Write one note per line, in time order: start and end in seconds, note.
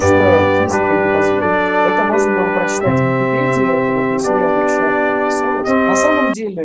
0.00 0.71 G2
0.00 0.69 B3
0.00 1.40 G4
0.00 0.70 D5
0.71 1.42 G3
0.71 2.82 D4
0.71 1.40 B4
1.40 2.11 F#3
1.40 2.11 A4
1.40 2.11 D5
2.11 2.81 G3
2.11 6.34 G4
2.11 2.80 B4
2.80 3.54 C3
2.80 4.24 C4
2.80 4.21 E5
3.54 4.24 C4
4.23 5.65 B3
4.23 5.65 D4
4.23 5.64 D5
5.64 6.34 C4
5.64 6.34 D#5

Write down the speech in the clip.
что физика не позволит. Это можно было прочитать в Википедии, это вот на серьезных щах там писалось. На самом деле